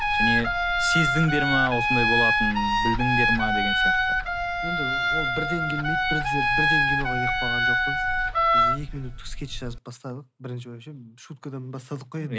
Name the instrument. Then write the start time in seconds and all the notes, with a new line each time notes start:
oboe
0.00 G#5
0.43 F5
1.27 F#5
1.70 G#5
2.54 A#5
2.98 G#5
3.38 F#5
4.25 F5
5.83 F#5
6.24 G#5
7.04 F#5
8.34 E5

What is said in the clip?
және сездіңдер ма осындай болатын білдіңдер ма деген сияқты? Енді ол бірден келмейді біздер бірден киноға келіп қалған жоқпыз. Біз екі минуттық скетч жазып бастадық бірінші вообще шуткадан бастадық қой енді.